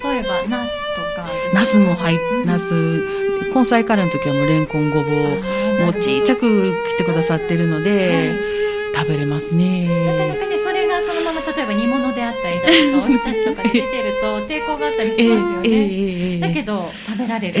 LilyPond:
\new Staff \with { instrumentName = "violin" } { \time 4/4 \tempo 4 = 122 b'8 c''8 d''4. c''4. | b'4 g'2. | c''4. ais'4. c''4 | gis'4 ais'2 gis'4~ |
gis'1 | c''4 gis'2 cis''4~ | cis''4 c''4. ais'8 a'8 ais'8 | c''4. ais'8 a'4 f'4 | }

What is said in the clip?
例えば、ナスとかナスも入っ、ナス、根菜カレーの時はもうレンコンごぼう、もうちっちゃく切ってくださってるので、食べれますね。なかなかね、それがそのまま例えば煮物であったりだとか、おひたしとかで出てると抵抗があったりしますよね。えーえー、だけど、食べられる。